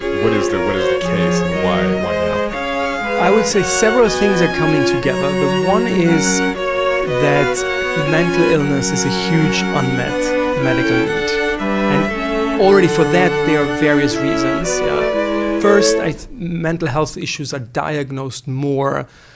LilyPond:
<<
  \new Staff \with { instrumentName = "violin" } { \time 4/4 \tempo 4 = 119 cis''2. dis''4~ | dis''4 f''2 fis''4 | gis''2 ais''2 | fis''4 cis''4 dis''8 f''8 fis''4 |
gis''4 fis''2.~ | fis''4 g''4 fis''4 e''4~ | e''4 fis''2. | e''4 d''2 cis''4 | }
  \new Staff \with { instrumentName = "violin" } { \time 4/4 gis'4 ais'8 c''8 cis''2 | c''4 cis''4 b'4 cis''4 | dis''4 cis''2. | ais'4 cis''4 b'4 cis''4~ |
cis''8 b'8 ais'2. | b'4. a'4. b'4 | a'1~ | a'4 b'2 a'4 | }
  \new Staff \with { instrumentName = "viola" } { \time 4/4 f'4. fis'8 gis'4 ais'4 | gis'2. fis'4~ | fis'4 f'4 fis'2 | cis'4 fis'2. |
f'4 cis'2. | d'4 e'4 d'2 | cis'4 d'2. | e'4 fis'4 e'2 | }
  \new Staff \with { instrumentName = "cello" } { \time 4/4 cis'8 c'8 ais4 f4 fis4 | gis4 cis'4 gis4 ais4 | b4 cis'4 fis2~ | fis4 ais4 b4 ais8 b8 |
cis'4 fis2. | b4 cis'4 d'4 g4 | a4 d2 d'4 | cis'4 b8 a8 gis4 a4 | }
>>